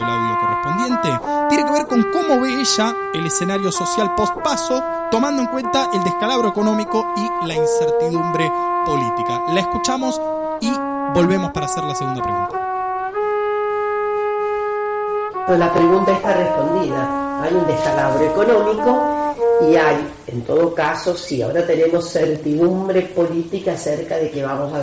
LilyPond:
\new Staff \with { instrumentName = "trombone" } { \time 4/4 \tempo 4 = 96 f'4. e'8 d'4 g'4~ | g'2 f'4 e'4~ | e'4 f'4. e'8 f'4 | ais4 f'2. |
dis'4 cis'4. fis'4 f'8 | fis'4 gis'2.~ | gis'8 fis'8 f'4 dis'4 cis'4 | dis'2 d'4 ais4 | }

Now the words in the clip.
el audio correspondiente, tiene que ver con cómo ve ella el escenario social post-paso, tomando en cuenta el descalabro económico y la incertidumbre política. La escuchamos y volvemos para hacer la segunda pregunta. La pregunta está respondida. Hay un descalabro económico y hay, en todo caso, sí, ahora tenemos certidumbre política acerca de que vamos a